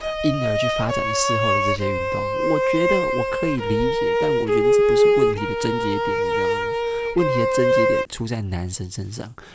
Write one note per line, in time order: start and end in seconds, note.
0.00 0.88 D#5
0.88 1.78 C#5
1.78 3.57 C5
3.58 4.47 A#4
4.47 5.36 G#4
5.36 7.15 A#4
7.18 8.05 C5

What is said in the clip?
因而去发展的事后的这些运动。我觉得我可以理解，但我觉得这不是问题的症结点，你知道吗？问题的症结点出在男生身上。